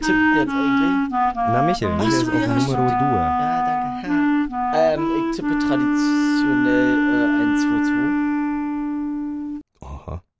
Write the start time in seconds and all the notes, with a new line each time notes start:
0.01 D#4
0.45 C#4
1.10 B3
1.34 A#3
1.79 G#3
2.01 E4
2.24 D#4
2.45 C#4
2.70 B3
4.04 D4
4.48 B3
4.93 E4
5.38 D4